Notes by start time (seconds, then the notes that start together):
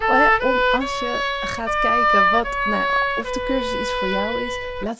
0.00 A4
0.39 B4
0.80 C#5
1.65 D5
2.43 C#5
3.24 B4